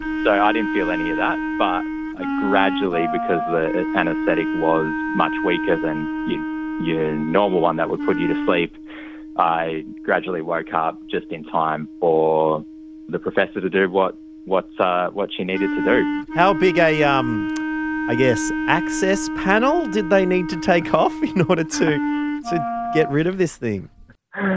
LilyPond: \new Staff \with { instrumentName = "clarinet" } { \time 4/4 \tempo 4 = 83 dis'2. cis'4 | ais4 dis'2.~ | dis'2. d'4 | dis'1~ |
dis'1~ | dis'4. d'4 dis'4.~ | dis'1~ | dis'2 d'4 ais4 | }